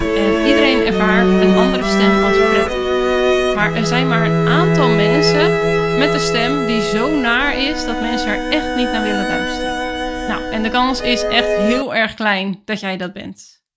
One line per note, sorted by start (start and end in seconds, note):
0.00 0.87 A3
0.00 0.89 E4
0.00 1.78 A4
0.00 0.88 C#5
0.89 1.79 F#3
0.89 1.78 F#4
0.89 1.81 D#5
1.78 2.22 G3
1.78 2.69 G4
1.78 11.82 B4
1.78 2.68 E5
2.22 2.67 A3
2.68 3.57 B3
2.68 3.58 F#4
2.68 3.57 D#5
3.57 7.15 E3
3.57 7.39 G#4
3.57 7.39 E5
7.15 11.82 B3
7.40 10.98 D#4
7.40 10.98 F#5
10.98 11.82 G#4
10.98 11.82 D#5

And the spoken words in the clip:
En iedereen ervaart een andere stem als prettig. Maar er zijn maar een aantal mensen met een stem die zo naar is dat mensen er echt niet naar willen luisteren. Nou, en de kans is echt heel erg klein dat jij dat bent.